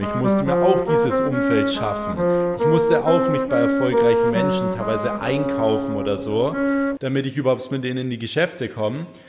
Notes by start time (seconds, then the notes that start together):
0.01 G#3
0.22 G3
0.45 F3
0.86 A#3
1.09 C4
1.30 C#4
1.74 G#3
2.15 F3
2.58 A#3
3.05 C4
3.47 C#4
3.91 A#3
4.33 F#3
4.78 G#3
5.20 C#3
6.50 C#4